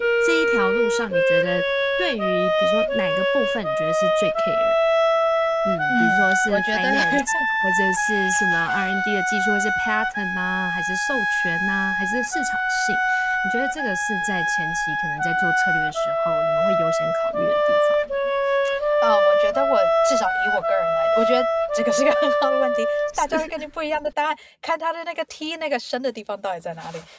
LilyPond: \new Staff \with { instrumentName = "clarinet" } { \time 4/4 \tempo 4 = 83 ais'4. c''8 cis''4 dis''4 | cis''4 dis''4 e''2 | fis''4 gis''4 a''4 gis''4 | fis''2 gis''2~ |
gis''4 fis''2 gis''4~ | gis''4 fis''4 e''2 | d''4 cis''4 d''4 e''4 | fis''8 e''4. d''2 | }